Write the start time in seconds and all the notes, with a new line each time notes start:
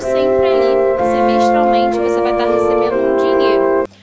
0.00 C4 G4 C5 E5
0.49 A#3
0.97 A3 F4 F5
1.92 A#3 A#4 D5
2.44 A4
2.90 E4 G4 C5